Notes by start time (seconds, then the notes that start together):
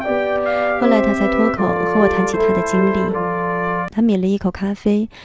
0.00 G4 D5 G5
0.07 B3
0.44 F5
0.80 C4 C5 E5
1.19 B4
1.56 F3 F4 A4 D5
1.97 G3
2.33 A3 E4 C5
2.76 G3
3.13 F3 F4 D5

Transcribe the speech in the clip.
后来他才脱口和我谈起他的经历。他抿了一口咖啡，